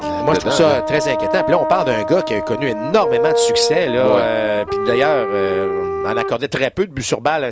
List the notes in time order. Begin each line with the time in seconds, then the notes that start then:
0.00 D4
0.42 D#4
2.98 A#3
3.83 D#4
4.67 G4